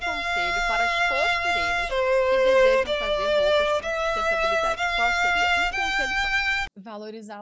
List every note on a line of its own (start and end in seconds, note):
0.00 1.90 F5
1.90 2.85 C5
2.86 3.81 D5
3.82 4.76 E5
4.76 5.71 F5
5.71 6.67 G5